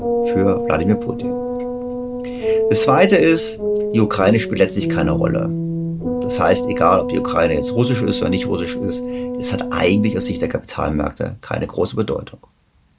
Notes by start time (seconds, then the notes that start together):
0.00 A#3
1.21 B3
2.40 A3
3.57 G#3
4.19 F#3
4.78 E3
6.03 B3